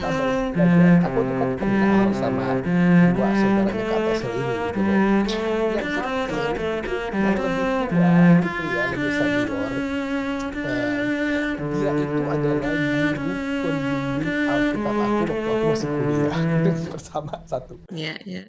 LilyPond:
\new Staff \with { instrumentName = "cello" } { \time 4/4 \tempo 4 = 114 c'4 f4 c4 g4 | c4 f4 g4 a4 | ais4 g4 a4 d'8 c'8 | ais8 a8 ais8 g8 c'4 f4 |
f'4 d'4 cis'2 | d'2 d2 | d'4 cis'2 d'4 | gis4 a4 d4 e4 | }